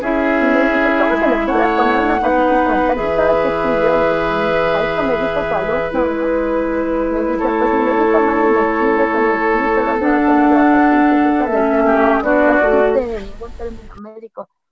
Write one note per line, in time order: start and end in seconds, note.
0.00 1.11 C#4
0.00 2.20 E4
0.00 1.46 G#4
0.00 1.47 E5
1.11 1.48 G#3
1.46 2.21 A3
1.46 2.21 C#5
1.46 2.95 F#5
2.20 2.95 B3
2.20 2.94 D#4
2.20 7.38 B4
2.95 5.92 E3
2.95 5.91 G#4
2.95 5.92 E5
5.91 7.41 G#3
5.91 9.98 E4
5.91 7.39 B4
7.38 10.00 A3
7.38 11.82 A4
7.38 9.98 C#5
10.00 11.48 D4
10.00 11.45 F#5
11.45 12.21 A3
11.45 12.19 E5
11.52 12.24 C#4
11.86 12.23 G4
12.21 12.58 B3
12.21 12.61 D4
12.21 12.98 F#4
12.21 12.96 D5
12.61 12.98 A3
12.61 12.98 F#4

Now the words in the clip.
Y me dice, ¿cómo se le ocurre poner una fascitis frontal? ¿Sí sabe qué escribió? Le dije, pues, pues a eso me dijo su alumno, ¿no? me dice, pues si le dijo mal, investigue, eso ni existe, ¿dónde va a tener la fascitis? Esa lesión no, no existe en ningún término médico.